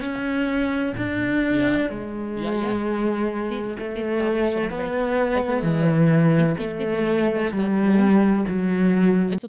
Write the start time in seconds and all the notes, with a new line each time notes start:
0.00 C#4
0.97 D4
1.89 G#3
3.78 A3
4.70 B3
5.62 E3
6.57 A3
7.51 G3
8.48 F#3